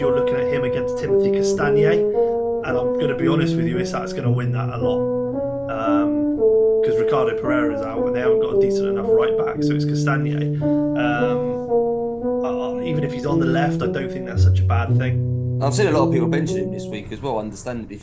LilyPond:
\new Staff \with { instrumentName = "tuba" } { \time 4/4 \tempo 4 = 113 b2 g4 gis4 | ais4 b4 e4 fis4 | b,4 b4 cis'4 d'4 | a2 d'8 cis'8 b8 a8 |
g4 a4 d2 | d'4 b4 ais4 b4~ | b4 e4 fis4 fis,4 | b,2 e4 fis4 | }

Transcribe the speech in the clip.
you're looking at him against Timothy Castagne, and I'm going to be honest with you, Isak's going to win that a lot. Um, because Ricardo Pereira's out and they haven't got a decent enough right back, so it's Castagne. Um, uh, even if he's on the left, I don't think that's such a bad thing. I've seen a lot of people benching him this week as well. Understandably, if